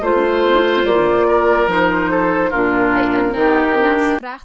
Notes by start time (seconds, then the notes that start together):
0.00 A3 F4 C5
0.85 A#3 D5
1.28 A#4
1.67 F3 D#4 C5
2.10 A4
2.49 A#2 D4 F4 A#4
3.33 D#3 D#4
3.39 G4
3.78 D4